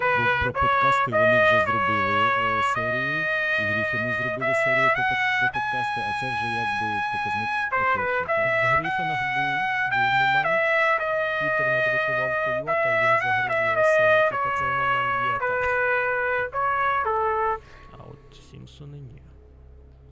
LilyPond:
\new Staff \with { instrumentName = "trumpet" } { \time 4/4 \tempo 4 = 109 b'4 cis''4 dis''4 cis''4~ | cis''4 dis''2. | e''4 fis''4 gis''2~ | gis''2 c''8 b'8 e''4 |
fis''2 g''4 e''4 | dis''2. e''4 | fis''8 e''8 dis''4 cis''2 | b'2 cis''4 a'4 | }